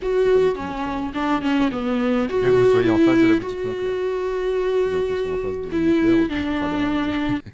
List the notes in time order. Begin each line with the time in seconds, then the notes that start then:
0.02 F#4
0.55 C#4
1.14 D4
1.41 C#4
1.71 B3
2.29 F#4
2.83 E4
3.41 F#4
5.71 E4
6.29 D4